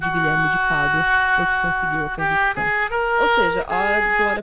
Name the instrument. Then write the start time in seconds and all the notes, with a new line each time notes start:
oboe
0.00 F#4
2.18 G4
2.55 G#4
2.90 A#4
3.70 G#4